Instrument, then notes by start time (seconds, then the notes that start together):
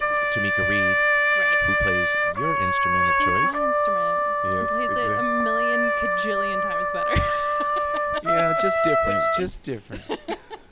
trumpet
0.00 D5
2.35 C#5
3.53 D5
8.25 E5